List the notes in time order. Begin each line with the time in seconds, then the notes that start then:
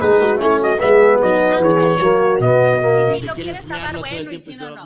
0.00 G#3 D#4 G#4 B4
0.21 F#4
0.37 A3 C#4 E4 C#5
0.61 F#4 D#5
0.79 G#3 B3 G#4 E5
1.21 F#3 D#4 D#5
1.58 E3 G#4 C#5
1.98 F#3 A#3 F#4
2.39 B2 B3 D#5
2.81 A#3